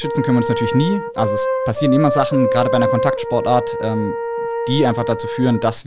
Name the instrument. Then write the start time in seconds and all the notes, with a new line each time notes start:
horn
0.01 A#4
1.14 C5
1.75 D5
2.30 C5
3.16 A#4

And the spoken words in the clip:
schützen können wir uns natürlich nie. Also es passieren immer Sachen, gerade bei einer Kontaktsportart, ähm, die einfach dazu führen, dass